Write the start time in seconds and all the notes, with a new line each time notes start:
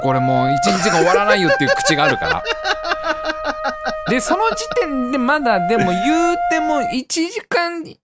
0.00 F5
0.79 G5
2.33 D#5
5.40 F5